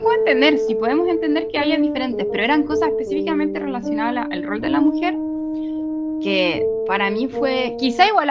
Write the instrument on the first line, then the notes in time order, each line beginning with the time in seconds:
tuba
0.00 A3
1.56 D4
2.10 G#3
2.29 A#3
2.69 A3
3.06 G3
3.82 D4
4.62 D#4
6.54 A3
7.32 A#3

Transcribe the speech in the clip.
puedo entender, si podemos entender que hayan diferentes, pero eran cosas específicamente relacionadas al rol de la mujer, que para mí fue, quizá igual